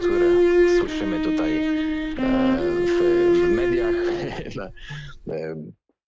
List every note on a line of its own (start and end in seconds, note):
0.00 0.86 F4
0.86 2.15 D#4
2.17 2.58 C4
2.58 4.30 F4